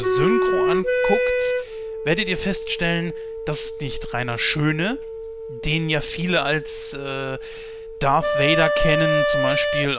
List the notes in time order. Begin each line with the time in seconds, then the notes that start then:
0.00 F#4
0.83 B4
1.63 A4
8.20 D5